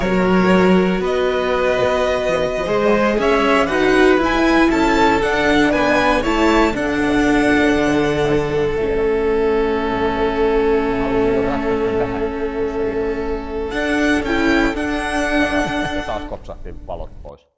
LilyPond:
<<
  \new Staff \with { instrumentName = "violin" } { \time 4/4 \tempo 4 = 118 cis''2 dis''2~ | dis''2~ dis''16 e''4 fis''8.~ | fis''16 gis''4 a''4 fis''4 gis''8.~ | gis''16 a''4 fis''2~ fis''8.~ |
fis''4~ fis''16 e''2~ e''8.~ | e''1~ | e''2. fis''4 | g''4 fis''2. | }
  \new Staff \with { instrumentName = "violin" } { \time 4/4 ais'2 b'2~ | b'4~ b'16 c''4 cis''4 b'8.~ | b'4~ b'16 a'2 b'8.~ | b'16 cis''4 a'2~ a'8.~ |
a'1~ | a'1~ | a'1~ | a'1 | }
  \new Staff \with { instrumentName = "viola" } { \time 4/4 fis'1~ | fis'4~ fis'16 gis'2 fis'8.~ | fis'16 e'2 d'4.~ d'16~ | d'16 e'4 d'2~ d'8.~ |
d'4~ d'16 cis'2~ cis'8.~ | cis'1~ | cis'2. d'4 | e'4 d'2. | }
  \new Staff \with { instrumentName = "cello" } { \time 4/4 fis2 b2~ | b4~ b16 gis4 cis'4 dis'8.~ | dis'16 e'4 cis'4 d'4 b8.~ | b16 a4 d'2 d8.~ |
d4~ d16 a2~ a8.~ | a1~ | a2. d'4 | cis'4 d'2. | }
>>